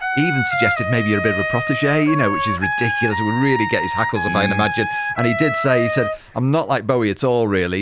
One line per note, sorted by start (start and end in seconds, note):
0.00 0.51 F#5
0.51 0.76 F5
0.76 2.05 D#5
2.06 2.58 C#5
2.60 3.10 G#5
3.10 4.14 A#5
4.14 5.15 G#5
5.15 5.67 E5
5.67 6.18 D#5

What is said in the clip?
he even suggested maybe you're a bit of a protege, you know, which is ridiculous. It would really get his hackles up, I Mm. can imagine. And he did say, he said, "I'm not like Bowie at all, really.